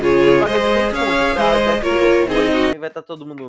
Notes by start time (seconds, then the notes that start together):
0.00 C#3 F4 G#4 C#5
0.45 G#3 G#4 C5 D#5
0.91 C#4 C#5 F5
1.35 G#3 C5 D#5
1.81 A#3 F4 A#4 C#5
2.27 C4 D#4 G#4 D#5
2.53 F#4